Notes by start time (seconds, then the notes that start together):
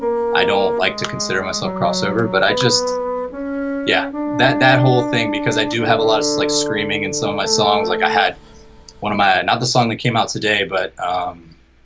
0.00 A#3
0.83 G#3
1.63 F#3
2.45 B3
3.31 C#4
4.12 D4
5.76 D3
7.41 A3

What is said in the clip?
I don't like to consider myself crossover but I just yeah that that whole thing because I do have a lot of like screaming in some of my songs like I had one of my not the song that came out today but um